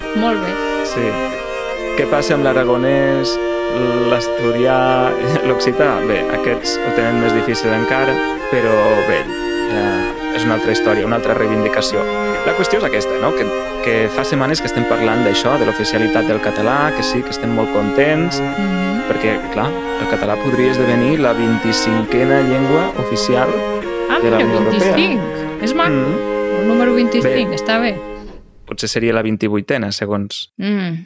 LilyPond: <<
  \new Staff \with { instrumentName = "violin" } { \time 4/4 \tempo 4 = 68 dis''2. d''4~ | d''2~ d''8 dis''4 f''8~ | f''8 g''4 gis''4 ais''8 gis''8 g''8~ | g''8 dis''4 f''4 dis''4.~ |
dis''8 f''4 g''4 gis''4 f''8~ | f''2~ f''8 fis''8 gis''4 | fis''4 f''4 dis''4 cis''4~ | cis''4 c''2. | }
  \new Staff \with { instrumentName = "violin" } { \time 4/4 ais'4 c''2 ais'4~ | ais'4. g'2 f'8~ | f'8 ais'4 c''4 ais'4.~ | ais'8 c''2.~ c''8~ |
c''8 ais'2 gis'4.~ | gis'2 ais'4 c''4 | ais'4 gis'8 ais'8 c''4 ais'4~ | ais'4 gis'2. | }
  \new Staff \with { instrumentName = "viola" } { \time 4/4 g'2 f'2~ | f'2~ f'8 dis'4 ais'8 | gis'8 g'4 gis'4 f'4 dis'8 | f'8 g'4 gis'4 g'4 gis'8~ |
gis'8 f'4 dis'2 cis'8~ | cis'4. dis'8 cis'4 dis'4 | cis'8 dis'8 f'8 g'8 gis'4 f'4 | dis'1 | }
  \new Staff \with { instrumentName = "cello" } { \time 4/4 dis'8 d'8 c'8 ais8 a4 ais4~ | ais4. b4 c'4 d'8~ | d'8 dis'4 f'4 d'4 dis'8~ | dis'8 c'4 gis8 ais8 c'4.~ |
c'8 d'4 dis'4 c'4 cis'8~ | cis'8 cis8 cis'8 c'8 ais4 gis4 | ais8 c'8 cis'4 gis4 ais8 gis8 | g8 dis8 gis2. | }
>>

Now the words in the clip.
Molt bé. Sí. Què passa amb l'aragonès, l'asturià, l'occità? Bé, aquests ho tenen més difícil encara, però bé, ja és una altra història, una altra reivindicació. La qüestió és aquesta, no? que, que fa setmanes que estem parlant d'això, de l'oficialitat del català, que sí, que estem molt contents, Mm -hmm. perquè, clar, el català podria esdevenir la 25a llengua oficial Ah, de la mira, Unió Europea. 25. És maco. Mm. El número 25, Bé. està bé. potser seria la 28a, segons Mm.